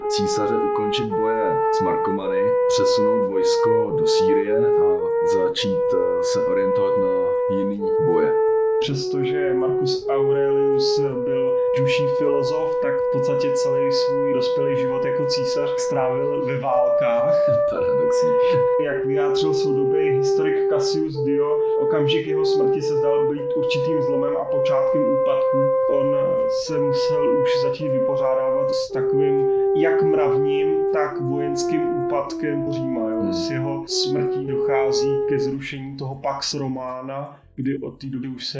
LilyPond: \new Staff \with { instrumentName = "horn" } { \time 4/4 \tempo 4 = 54 gis'4 a'4 b'4 ais'8 a'8 | gis'8 ais'8 b'2 a'4 | fis'4 gis'4 b'2~ | b'2. d''4 |
b'4 g'2 a'4 | g'8 a'8 b'4 c''2 | b'4 c''4 g'2 | f'4 e'4. fis'8 gis'4 | }